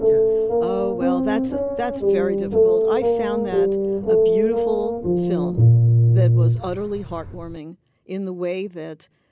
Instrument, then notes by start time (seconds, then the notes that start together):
tuba
0.00 A3
0.49 A#3
0.99 C4
1.51 C#4
2.01 G3
2.52 A3
3.00 A#3
3.51 G3
4.05 A3
4.51 A#3
5.04 F3
5.56 A#2